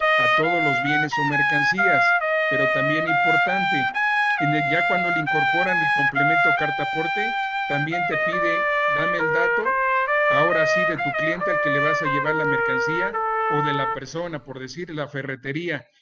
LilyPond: \new Staff \with { instrumentName = "trumpet" } { \time 4/4 \tempo 4 = 137 dis''4 f''4 fis''8 ais''8 gis''4 | f''4 dis''2 f''4 | g''4 gis''4 f''2 | g''4 gis''4 f''4 g''4~ |
g''2 f''8 dis''8 d''4~ | d''4 ais'4 c''4 d''4 | dis''4 f''8 dis''8 d''4. c''8 | ais'2 a'2 | }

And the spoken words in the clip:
a todos los bienes o mercancías pero también importante, en el, ya cuando le incorporan el complemento carta aporte, también te pide, dame el dato, ahora sí, de tu cliente al que le vas a llevar la mercancía o de la persona, por decir, la ferretería,